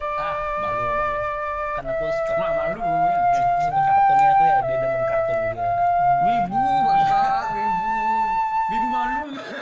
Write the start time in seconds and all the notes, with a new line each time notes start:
0.00 D5
1.83 E5
2.78 F5
3.70 G5
4.62 E5
5.55 F5
6.49 G5
7.41 A5